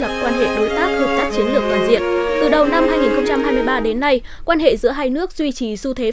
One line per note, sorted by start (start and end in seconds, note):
0.00 0.65 C4
0.00 1.60 G#4
0.00 0.99 D#5
0.00 0.65 G#5
0.67 1.29 C#4
0.67 1.30 F5
0.99 1.31 C#5
1.29 1.94 G#3
1.29 1.97 C5
1.29 1.94 D#5
1.60 1.92 F#4
1.95 2.59 A#3
1.95 2.27 F4
1.95 2.63 A#4
1.95 2.60 C#5
2.28 2.45 D#4
2.46 2.58 C#4
2.58 2.92 C4
2.58 3.87 D#4
2.58 3.92 G#4
2.58 3.24 C5
2.92 3.24 C#4
3.24 3.91 D#4
3.24 3.89 A#4